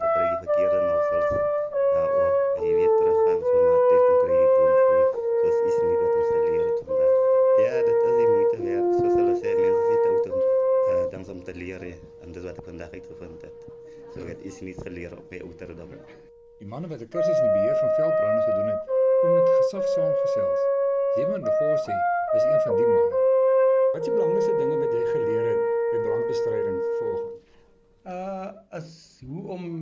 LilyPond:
\new Staff \with { instrumentName = "horn" } { \time 4/4 \tempo 4 = 70 e''8 d''4. cis''4 a'4 | b'4 c''4 ais'2 | c''4 ais'4 f'4 ais'4 | c''4 ais'2.~ |
ais'1 | dis''2 c''4 cis''4~ | cis''4 dis''8 f''8 dis''8 ais'8 c''4 | ais'1 | }